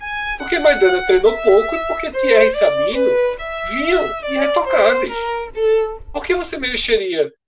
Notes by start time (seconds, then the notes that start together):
0.00 G#5
0.39 F#5
1.25 E5
2.13 C5
2.53 D5
2.94 B4
3.38 E5
4.22 D5
4.64 C5
5.07 A#4
5.55 A4